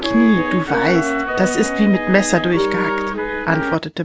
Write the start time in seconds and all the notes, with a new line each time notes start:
0.00 C#4 E4 G#4 C#5
0.33 B3 D#4
0.49 C#4
0.65 A#3 C#4 F#4 F#5
0.94 E5
1.26 B3 D#5
1.59 C#4
1.91 D#4 G#4
2.51 G3 A#4 C#5
3.12 G#3 G#4 B4
3.45 C#4 G4 A#4